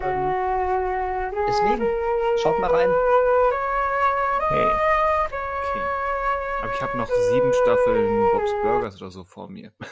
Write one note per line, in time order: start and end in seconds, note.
0.00 1.31 F#4
1.32 1.76 G#4
1.78 2.66 A#4
2.66 3.51 B4
3.51 4.39 C#5
4.39 5.27 D#5
5.31 7.07 C#5
7.08 7.94 B4
7.94 8.37 A#4
8.37 8.82 G#4